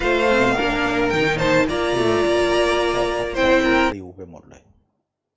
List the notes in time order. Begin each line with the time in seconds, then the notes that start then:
0.00 A3 F4 C5 F5
0.28 C4
0.54 A#3 D4 A#4
1.09 D#3 D#4 G5
1.37 C5 A5
1.68 A#3 F4 D5 A#5
1.97 A3
2.25 A#3
3.33 C4 E4 C5 G5
3.64 A#4